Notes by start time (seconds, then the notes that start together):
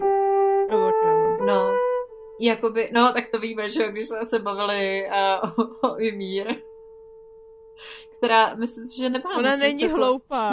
0.00 G4
0.69 A4
1.39 B4
2.08 A4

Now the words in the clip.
Já to taky neumím. No, jakoby, no tak to víme, že jo, když jsme se bavili uh, o, o Ymír, která, myslím si, že nemá Ona není vysokou- hloupá.